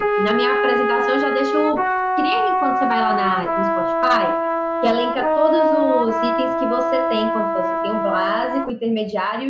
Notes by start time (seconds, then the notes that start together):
0.00 G#4
1.76 F#4
3.44 E4
5.21 D#4
6.07 E4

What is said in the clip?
e na minha apresentação eu já deixo. Queria quando você vai lá na, no Spotify, que elenca todos os itens que você tem quando você tem o básico, o intermediário